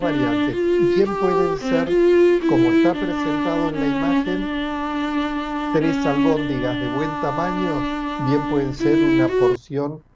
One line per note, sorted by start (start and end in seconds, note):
0.01 0.52 D4
0.52 1.05 F4
1.05 1.58 G4
1.61 1.87 C4
1.87 2.40 F4
2.42 2.93 E4
2.93 3.73 D4
3.73 4.25 C#4
4.25 5.81 D4
5.81 6.34 C#4
6.36 8.75 D4
8.80 9.28 E4
9.28 9.55 F#4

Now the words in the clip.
variantes. Bien pueden ser, como está presentado en la imagen, tres albóndigas de buen tamaño, bien pueden ser una porción